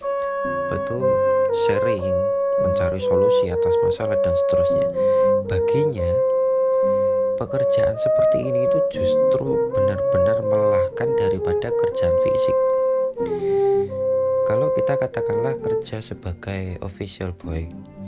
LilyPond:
\new Staff \with { instrumentName = "horn" } { \time 4/4 \tempo 4 = 121 cis''2 c''4 ais'8 c''8 | cis''2 b'4 ais'4 | cis''2 c''4 ais'4 | c''2. cis''4 |
dis''4 cis''4 c''4 ais'8 c''8 | cis''4 c''4 ais'4 gis'8 ais'8 | c''2~ c''8 ais'16 gis'16 g'4 | c''2~ c''8 ais'4 a'8 | }